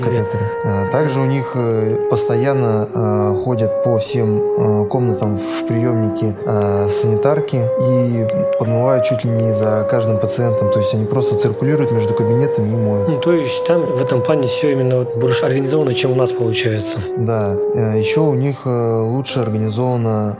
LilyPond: \new Staff \with { instrumentName = "horn" } { \time 4/4 \tempo 4 = 104 ais'2. gis'4~ | gis'4 fis'4 cis''4 gis'4~ | gis'8 fis'8 e'2 gis'4~ | gis'4 c''4 cis''4 dis''4 |
cis''2 c''4 gis'4 | ais'2 b'2~ | b'2 ais'4 fis'4~ | fis'4 e'8 fis'8 gis'4 a'4 | }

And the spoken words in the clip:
катетеры. А, также у них э, постоянно а, ходят по всем комнатам в приемнике санитарки и подмывают чуть ли не за каждым пациентом. То есть они просто циркулируют между кабинетами и моют. Ну, то есть там в этом плане все именно вот больше организовано, чем у нас получается. Да. Э, Еще у них э, лучше организована